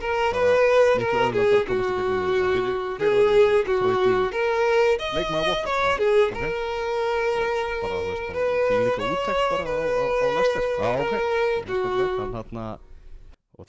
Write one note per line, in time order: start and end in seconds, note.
0.00 0.33 A#4
0.33 0.98 B4
0.98 1.32 A#4
1.32 1.66 G#4
1.67 2.98 F#4
2.98 3.65 G#4
3.67 4.32 F#4
4.32 4.98 A#4
4.98 5.65 D#5
5.65 5.98 C#5
5.98 6.32 G#4
6.34 8.33 A#4
8.33 8.99 B4
8.99 9.65 C#5
9.65 10.96 B4
10.96 11.63 A#4
11.68 12.34 F#4